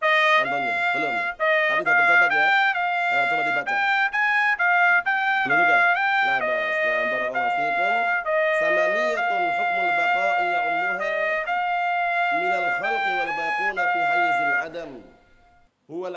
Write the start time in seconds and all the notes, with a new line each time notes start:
0.01 D#5
0.44 F5
1.39 D#5
1.85 F5
2.30 G5
2.74 F5
3.66 G5
4.12 G#5
4.58 F5
5.05 G5
5.49 F5
5.95 G5
6.40 D#5
7.34 F5
8.24 D#5
9.16 F5
10.99 D#5
11.46 F5
12.83 G5
13.26 G#5
13.76 F5